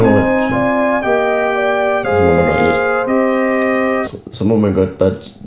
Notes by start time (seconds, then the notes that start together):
0.00 C4 D#4 C5 G#5
0.51 F4 D5
1.02 A#3 G4 D#5 G5
1.54 D5
2.04 G#3 G#4 C5 F5
2.56 A#3
3.06 C4 G4 D#5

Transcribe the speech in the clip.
moment, så, Så må man godt lidt. så, så må man godt bare